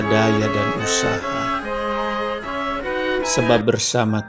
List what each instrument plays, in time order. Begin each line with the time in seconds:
0.00 cello C#4 E4, saxophone G#4, oboe C#5
0.40 cello G#4, saxophone C#5, oboe E5
0.78 cello C4 A4, saxophone D#5, oboe F#5
1.19 cello C#4 G#4, saxophone C#5, oboe E5
1.62 cello G#3, saxophone C5, oboe D#5
2.42 cello C#4, saxophone C#5, oboe E5
2.81 cello D#4 F#4, saxophone B4, oboe F#5
3.20 cello E4, oboe G#5
3.42 cello D#4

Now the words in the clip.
daya dan usaha. Sebab bersama